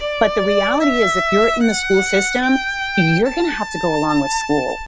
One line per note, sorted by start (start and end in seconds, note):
0.00 0.80 D5
0.80 1.60 E5
1.60 2.41 F#5
2.42 3.23 G5
3.25 4.86 A5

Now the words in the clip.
But the reality is if you're in the school system, you're going to have to go along with school.